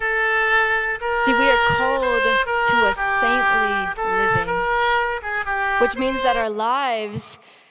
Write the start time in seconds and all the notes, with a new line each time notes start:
0.00 A4
1.00 A#4
2.01 C5
2.46 A#4
2.96 G4
3.96 A4
4.46 A#4
5.22 G#4
5.45 G4
5.95 C5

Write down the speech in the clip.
See, we are called to a saintly living, which means that our lives